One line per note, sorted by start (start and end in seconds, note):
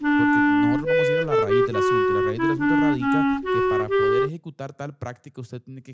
0.00 0.84 D4
0.84 1.27 B4
1.28 1.46 A4
1.46 1.68 G4
1.70 2.35 F#4
2.35 2.56 E4
2.56 2.97 D4
2.97 3.40 C#4
3.42 3.85 F#4
3.87 4.29 G4